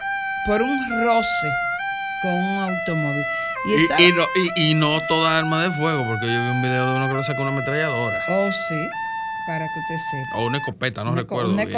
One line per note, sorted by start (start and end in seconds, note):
0.00 0.89 G5
0.89 1.78 F5
1.78 2.67 G5
2.67 3.55 E5
3.55 4.45 C5
4.47 5.36 E5
5.38 6.26 F#5
6.26 7.14 G5
7.14 8.91 E5
8.91 10.70 A5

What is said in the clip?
por un roce con un automóvil. Y, Y, no, y, no toda arma de fuego, porque yo vi un video de uno que le sacó una ametralladora. Oh, sí, para que usted sepa. O una escopeta, no una, recuerdo una bien.